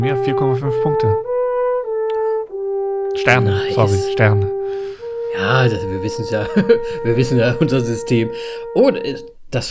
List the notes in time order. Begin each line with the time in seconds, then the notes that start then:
0.00 G4
0.62 A4
1.24 B4
1.84 A4
2.49 G4
4.99 A#4